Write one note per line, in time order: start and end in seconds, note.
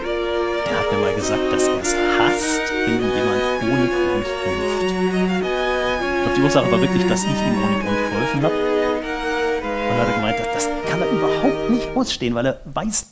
0.00 1.19 A#3
0.00 0.61 F4
0.00 1.19 A#4
0.00 1.21 D5
0.65 1.21 G#4
1.19 1.79 C4
1.19 1.79 D#4
1.19 1.81 F#4
1.19 1.81 D#5
1.80 2.39 D4
1.80 2.41 F4
1.80 2.98 A#4
1.80 2.41 F5
2.39 2.99 D#4
2.39 2.71 D#4
2.39 3.00 F#5
2.71 3.61 F#4
2.98 3.61 B3
2.98 3.58 D#5
2.98 4.21 G#5
3.60 3.92 C#4
3.60 4.23 F4
3.60 5.10 C#5
3.92 4.21 B3
4.22 4.52 A#3
4.22 5.98 F#4
4.22 5.43 A#5
4.54 4.80 G#3
4.80 5.41 F#3
5.11 5.26 D#5
5.28 5.41 F5
5.41 6.01 B3
5.41 6.00 D#5
5.41 6.63 G#5
5.98 6.61 C#4
5.98 6.58 F4
5.98 7.20 C#5
6.61 7.20 F#3
6.61 6.89 F#4
6.61 7.79 A#5
6.89 7.19 F4
7.20 7.80 G3
7.20 10.50 D#4
7.20 7.53 D#5
7.55 7.84 C#5
7.79 8.11 G#3
7.79 8.11 B4
7.79 8.39 G#5
8.11 8.41 A#3
8.11 8.40 A#4
8.40 9.02 B3
8.40 9.00 G#4
8.40 9.01 D#5
9.00 9.62 A#3
9.00 9.60 A#4
9.00 9.62 F#5
9.60 10.22 G#3
9.60 10.20 B4
9.60 10.81 F5
10.21 10.83 A#3
10.21 12.01 A#4
10.54 10.83 D4
10.81 12.03 D#3
10.81 12.03 G4
10.81 12.01 D#5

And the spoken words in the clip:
Der hat mir mal gesagt, dass er es hasst, wenn ihm jemand ohne Grund hilft. Ich glaube, die Ursache war wirklich, dass ich ihm ohne Grund geholfen habe. Und dann hat er gemeint, das, das kann er überhaupt nicht ausstehen, weil er weiß